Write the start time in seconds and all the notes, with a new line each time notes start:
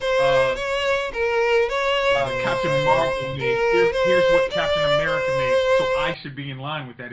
0.00 C5
0.55 C#5
1.13 A#4
1.69 C#5
2.24 C5
3.39 A#4
3.92 C5
4.50 D5
5.05 C5